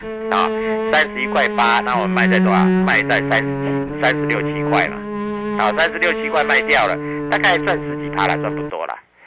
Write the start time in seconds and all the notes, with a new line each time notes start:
0.01 A3
0.95 G#3
1.93 F#3
2.90 C#3
3.88 D3
4.85 G#3
5.80 A3
6.77 D3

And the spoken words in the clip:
啊，三十一块八，那我们卖在多少？卖在三十七、三十六七块嘛，啊，三十六七块卖掉了，大概赚十几趴了，赚不多了。